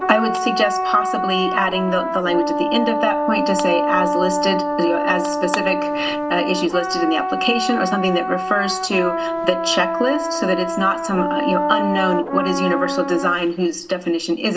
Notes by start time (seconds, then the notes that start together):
0.00 F#4
1.70 E4
2.24 D4
6.72 F#4
8.90 E4
11.15 D4
12.27 C#4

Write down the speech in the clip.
I would suggest possibly adding the, the language at the end of that point to say as listed, you know, as specific uh, issues listed in the application or something that refers to the checklist so that it's not some, uh, you know, unknown, what is universal design, whose definition is